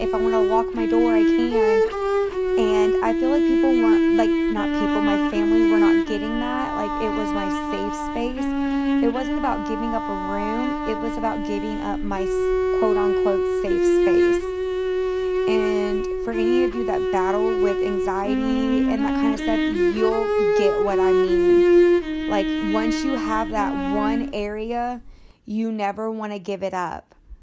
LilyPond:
\new Staff \with { instrumentName = "viola" } { \time 4/4 \tempo 4 = 79 fis'4 e'4 a'8 g'8 fis'4 | e'2 d'4 e'4 | d'2. cis'4 | d'1 |
fis'2 f'4 fis'4~ | fis'4. f'8 fis'2 | c'4 cis'8 dis'8 f'16 fis'16 gis'4 fis'8 | f'4 dis'2 cis'4 | }